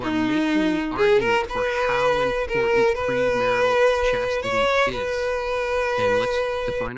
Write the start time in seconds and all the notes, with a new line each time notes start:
0.02 D#4
0.97 G#4
1.19 A#4
1.49 B4
2.48 A#4
2.95 B4
4.42 C#5
4.92 B4